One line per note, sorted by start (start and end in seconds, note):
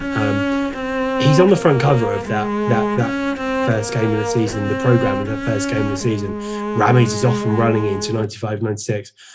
0.00 0.72 C#4
0.73 1.48 C4
1.49 2.24 A#3
2.26 3.00 G#3
3.00 3.36 C#4
3.36 3.71 C4
3.71 4.46 A#3
4.52 5.26 C4
5.26 5.99 C#4
5.99 8.24 G#3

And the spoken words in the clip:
Um, he's on the front cover of that that that first game of the season, the program of that first game of the season. Ramage is off and running into 95, 96.